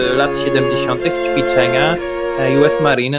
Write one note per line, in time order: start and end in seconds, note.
0.00 0.97 C#3
0.00 2.95 F4
0.00 0.99 G#4
0.00 0.98 C#5
0.97 1.96 A3
0.97 1.97 C5
0.97 1.99 F5
1.97 2.95 A#3
1.97 2.95 A#4
1.97 2.95 C#5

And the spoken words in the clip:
lat 70. ćwiczenia e, US Marine